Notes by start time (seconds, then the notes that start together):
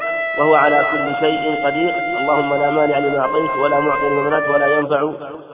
0.00 E5
1.06 F5
3.22 C5
4.30 D5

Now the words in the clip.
وهو على كل شيء قدير. اللهم لا مانع لما أعطيت ولا معطي لما منعت ولا ينفع